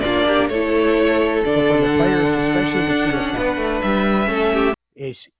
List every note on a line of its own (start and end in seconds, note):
0.00 0.49 A#3
0.00 0.52 D4
0.00 0.25 F4
0.00 0.47 D5
0.27 0.50 G4
0.48 1.43 A3
0.48 1.44 E4
0.48 3.33 A4
0.48 1.43 C#5
1.44 2.87 D3
1.44 4.25 D4
1.44 1.80 D5
1.81 3.81 F#5
2.87 3.11 D4
3.11 3.35 C#4
3.34 3.56 B3
3.34 4.29 B4
3.56 3.80 A3
3.81 4.27 G3
3.81 4.74 E5
4.25 4.74 A3
4.25 4.72 C#4
4.25 4.52 A4
4.53 4.74 G4